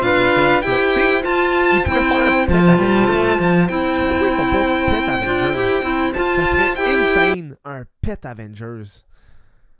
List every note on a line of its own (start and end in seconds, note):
0.00 0.62 D4
0.00 0.61 F4
0.00 0.63 B4
0.00 0.61 F5
0.61 1.23 E4
0.61 1.22 G4
0.61 7.34 C5
0.61 1.22 G5
1.22 1.83 F4
1.22 1.86 F4
1.22 1.84 A5
1.84 2.47 C4
1.84 2.47 E4
1.84 2.46 G5
2.47 2.78 F3
2.47 3.68 F4
2.47 3.68 A5
2.78 3.08 G3
3.08 3.38 A3
3.39 3.69 F3
3.68 5.22 C4
3.68 5.21 E4
3.68 6.12 G5
5.25 5.53 D4
5.25 5.55 F4
5.53 5.82 E4
5.53 5.82 G4
5.82 6.12 C4
5.82 6.13 E4
6.13 6.76 F4
6.13 6.74 A5
6.75 7.34 E4
6.75 7.34 G4
6.75 7.34 G5